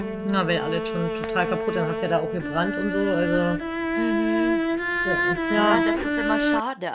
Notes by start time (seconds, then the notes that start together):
0.00 A3
2.41 D4
3.59 E4
4.78 F4
5.36 E4
6.03 D4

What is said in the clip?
Na, wenn alles schon total kaputt, dann hat's ja da auch gebrannt und so, also Mhm. Ja, ja. das ist immer schade